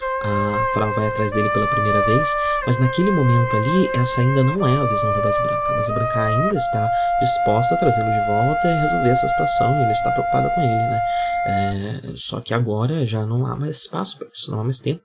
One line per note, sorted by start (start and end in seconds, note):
0.01 1.31 C5
1.31 2.61 D5
2.61 4.57 C5
4.58 5.87 D5
5.87 6.52 D#5
6.54 11.74 F5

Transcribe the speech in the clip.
a Frau vai atrás dele pela primeira vez, mas naquele momento ali, essa ainda não é a visão da base branca. A base branca ainda está disposta a trazê-lo de volta e resolver essa situação, e ele está preocupada com ele, né? É, só que agora já não há mais espaço para isso, não há mais tempo